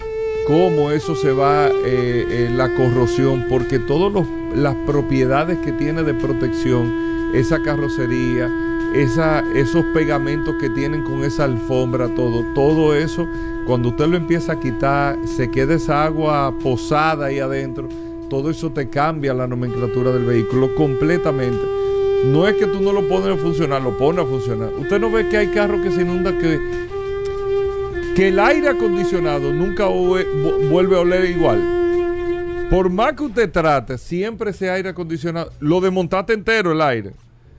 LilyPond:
\new Staff \with { instrumentName = "viola" } { \time 4/4 \tempo 4 = 58 a'4 g'4 f'2 | e'1~ | e'1~ | e'1~ |
e'2. g'4~ | g'1 | f'2 g'4 f'4~ | f'4 g'4 f'2 | }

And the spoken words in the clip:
cómo eso se va, eh, eh, la corrosión, porque todas las propiedades que tiene de protección, esa carrocería, esa, esos pegamentos que tienen con esa alfombra, todo, todo eso, cuando usted lo empieza a quitar, se queda esa agua posada ahí adentro, todo eso te cambia la nomenclatura del vehículo completamente. No es que tú no lo pones a funcionar, lo pones a funcionar. Usted no ve que hay carros que se inundan que que el aire acondicionado nunca vuelve a oler igual. Por más que usted trate, siempre ese aire acondicionado, lo desmontaste entero el aire.